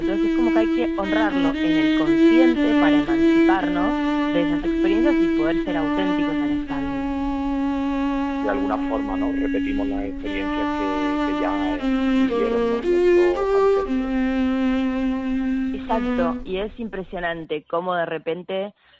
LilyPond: \new Staff \with { instrumentName = "viola" } { \time 4/4 \tempo 4 = 117 e'2 dis'8 cis'8 dis'4 | e'4 d'4 e'4 d'4~ | d'4 e'2 d'4~ | d'4 cis'2.~ |
cis'1 | d'2. c'4 | ais4 f'4 g'4 c'4~ | c'2. b4 | }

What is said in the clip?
Entonces es como que hay que honrarlo en el consciente para emanciparnos de esas experiencias y poder ser auténticos en esta vida. De alguna forma, ¿no? Repetimos las experiencias que, que ya eh, vivieron, ¿no? Nuestros ancestros. Exacto, y es impresionante cómo de repente